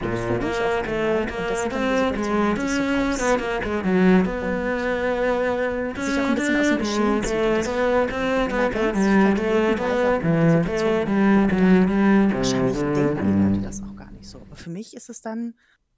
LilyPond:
\new Staff \with { instrumentName = "cello" } { \time 4/4 \tempo 4 = 141 ais,4 ais4 a4 ais4 | c'4 gis4 cis'4. b8 | ais8 gis8 fis4 b2~ | b2 cis'4 d'4 |
gis4 a4 b4 c'4 | b8 a8 g4 a4 b4 | e4 a4 g4 fis4 | g4 c4 d4 g,4 | }